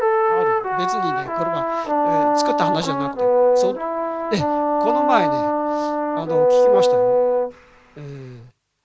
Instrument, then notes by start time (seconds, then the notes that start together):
trombone
0.00 A4
0.63 F#4
1.26 E4
1.86 D4
2.84 C#4
3.15 B3
3.75 E4
4.38 D4
6.25 B3